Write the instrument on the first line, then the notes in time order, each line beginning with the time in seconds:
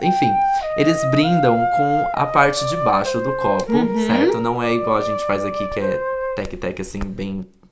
flute
0.00 G5
0.61 D#5
1.22 F5
2.14 D#5
2.42 D5
3.04 C5
3.66 A#4
4.58 D5
5.80 C5